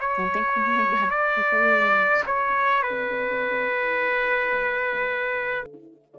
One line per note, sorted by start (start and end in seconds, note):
0.00 1.10 C#5
1.10 2.23 D5
2.26 2.83 C#5
2.83 5.66 B4